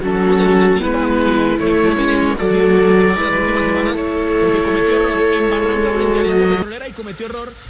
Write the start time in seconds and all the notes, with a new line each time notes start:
0.00 F#3 C#4 F#4 A4
0.79 G#3 B3 E4 B4
1.59 A3 C#5
1.97 G#3 C#4
2.36 F#3 F#4 A4 D5
3.15 G#3 E4 B4
3.92 A3 A4 C#5
5.50 G#3
5.90 F#4
6.25 F#3 D#5